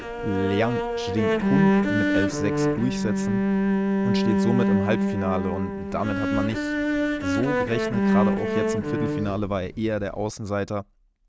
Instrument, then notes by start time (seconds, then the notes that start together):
cello
0.00 A#3
1.16 A3
1.41 G3
1.84 D4
2.31 D3
2.78 G3
6.03 C#4
6.53 D4
7.21 C#4
7.44 B3
7.69 A3
7.92 G3
8.37 A3
8.81 D3